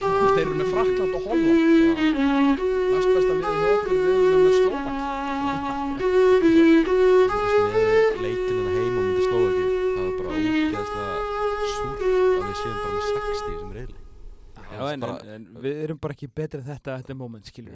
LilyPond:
\new Staff \with { instrumentName = "viola" } { \time 4/4 \tempo 4 = 140 g'4 fis'2 e'4~ | e'8 dis'8 cis'4 fis'2 | gis'4 fis'2 cis'4~ | cis'2 fis'4 e'4 |
fis'4 gis'4 a'4 fis'4~ | fis'1 | dis'4 gis'2. | fis'4 gis'2. | }